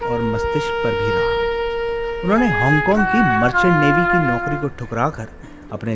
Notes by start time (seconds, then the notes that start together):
0.00 A#4
2.35 G#4
2.95 F#4
3.52 F4